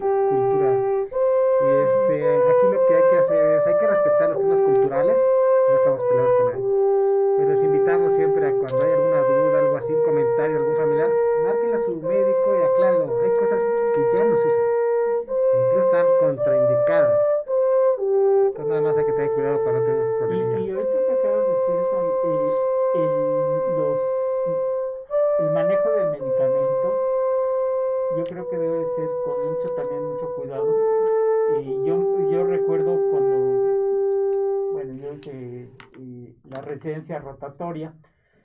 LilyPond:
\new Staff \with { instrumentName = "horn" } { \time 4/4 \tempo 4 = 55 g'4 c''4 b'8 c''8 d''4 | g'8 c''4 b'8 g'2 | c''4 ais'2 c''4 | ais'2 c''4 d''4 |
c''8 g'8 a'2 c''4~ | c''2. d''4 | c''2 b'2 | a'4 g'2. | }